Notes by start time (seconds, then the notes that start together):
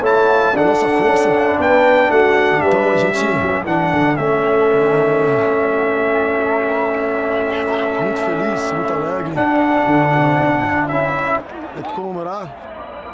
0.00 A3 E4 C#5 A5
0.53 D4 A4 F#5
1.05 C#4
1.58 B3 B4 G5
2.09 A3 F#4 F#5
2.61 G3 B4 E5
3.13 C#4 A4
3.41 F#3
3.65 E3 D4 F#5
3.92 D3
4.16 A3 C#4 E5
9.35 D4 F#5
9.85 D3
10.39 D4
10.88 C#4 E4 E5